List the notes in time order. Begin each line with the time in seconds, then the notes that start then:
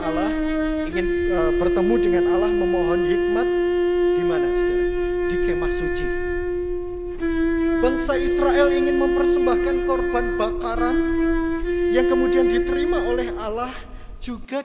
0.00 D#4
0.91 F4
7.19 E4
8.09 F4
10.75 E4
11.63 F4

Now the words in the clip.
Allah, ingin e, bertemu dengan Allah, memohon hikmat, di mana saudara? Di kemah suci. Bangsa Israel ingin mempersembahkan korban bakaran yang kemudian diterima oleh Allah juga